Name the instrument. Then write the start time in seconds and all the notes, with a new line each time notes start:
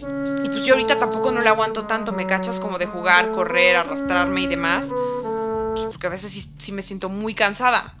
bassoon
0.00 C#4
0.70 A3
1.76 G#3
2.08 F#3
2.80 G#3
3.14 A3
3.46 B3
3.84 C#4
4.88 B3
5.22 A3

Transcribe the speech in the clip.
Y pues yo ahorita tampoco no le aguanto tanto, me cachas como de jugar, correr, arrastrarme y demás. Pues porque a veces sí, sí me siento muy cansada.